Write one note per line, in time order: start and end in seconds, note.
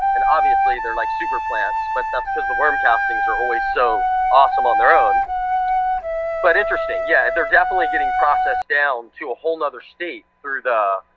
0.00 0.75 G5
0.76 2.25 A5
2.25 3.75 G5
3.76 4.50 F#5
4.50 5.25 G5
5.26 6.01 F#5
6.01 7.51 E5
7.51 8.62 F#5